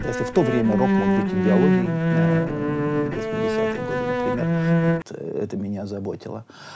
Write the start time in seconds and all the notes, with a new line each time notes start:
0.02 B3
0.34 A3
0.64 G3
1.26 F#3
1.84 E3
2.48 D3
3.14 A3
3.75 B3
4.38 E3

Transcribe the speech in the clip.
Да, если в то время рок мог быть идеологией, э, 80-е годы, например, вот, это меня заботило.